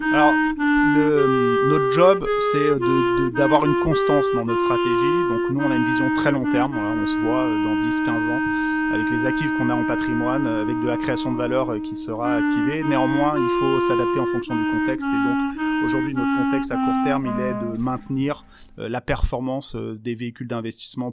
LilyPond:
\new Staff \with { instrumentName = "clarinet" } { \time 4/4 \tempo 4 = 108 dis'4 d'4 g'2 | gis'4 f'4 dis'8 f'8 g'4 | f'2 dis'4. d'8 | dis'1~ |
dis'1~ | dis'2 d'4 dis'4 | f'2 dis'4 cis'4 | dis'4 cis'4 c'4 gis4 | }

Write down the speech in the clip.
Alors, notre job, c'est d'avoir une constance dans notre stratégie. Donc nous, on a une vision très long terme. on se voit euh, dans 10-15 ans avec les actifs qu'on a en patrimoine, euh, avec de la création de valeur euh, qui sera activée. Néanmoins, il faut s'adapter en fonction du contexte. Et donc aujourd'hui, notre contexte à court terme, il est de maintenir la performance des véhicules d'investissement